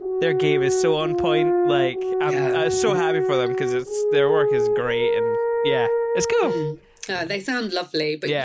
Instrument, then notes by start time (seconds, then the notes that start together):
horn
0.00 F#4
1.00 F4
1.92 F#4
3.86 G#4
4.84 A#4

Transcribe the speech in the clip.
Their game is so on point. Like I'm, Yeah. I'm so happy for them because it's their work is great and yeah, it's cool. Mm. Uh, they sound lovely, but Yeah.